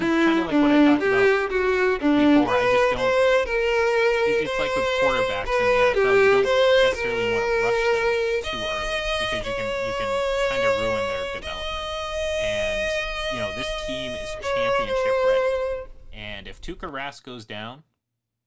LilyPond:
\new Staff \with { instrumentName = "violin" } { \time 4/4 \tempo 4 = 121 e'4 d'4 g'4 fis'4 | d'4 b'4 c''4 ais'4~ | ais'4 c''2 b'4 | g'4 c''4 ais'2~ |
ais'4 dis''2 cis''4~ | cis''2. dis''4~ | dis''1~ | dis''4 cis''4 c''2 | }